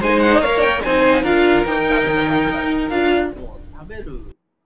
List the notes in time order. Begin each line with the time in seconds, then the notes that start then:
0.00 G#3 D#4 C5 G#5
0.19 F#5
0.39 A#3 A#4 C#5 F5
0.61 G5
0.82 C4 D#4 C5 G#5
1.21 D4 F4 A#4 F5
1.65 D#4 G5
2.06 D#3
2.49 D#4
2.89 D4 F4 F5